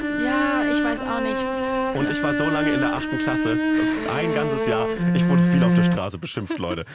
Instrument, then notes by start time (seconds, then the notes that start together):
cello
0.00 D4
0.96 C4
1.97 D4
2.98 D#4
3.96 A3
4.98 F3